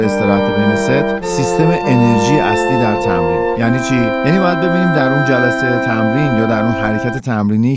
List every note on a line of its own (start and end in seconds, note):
0.00 1.19 G3
0.00 0.60 D4
0.00 1.21 A#4
0.00 1.21 G5
0.60 1.20 E4
1.19 1.79 F3
1.19 3.59 F4
1.19 1.81 A4
1.19 3.60 A5
1.81 2.42 G3
1.81 2.40 A#4
2.40 3.00 A3
2.40 7.20 C5
3.00 3.58 A#3
3.58 7.18 C4
3.58 7.19 E4
3.58 7.20 G5